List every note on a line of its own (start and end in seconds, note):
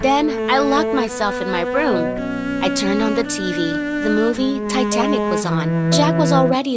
0.00 1.07 A3
1.07 2.16 B3
2.18 3.24 C#4
3.24 4.33 D4
4.36 5.43 G#3
5.43 6.52 E3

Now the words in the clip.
then I locked myself in my room I turned on the TV. The movie Titanic was on. Jack was already